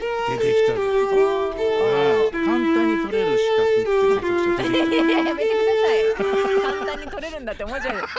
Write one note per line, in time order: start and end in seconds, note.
0.00 0.38 A#4
0.38 0.76 A4
0.76 1.52 G4
1.57 2.33 A4
2.33 3.10 E4
3.10 3.85 A4
3.85 4.22 G4
4.22 4.60 F4
4.62 5.39 E4
5.39 6.16 A4
6.17 6.94 G4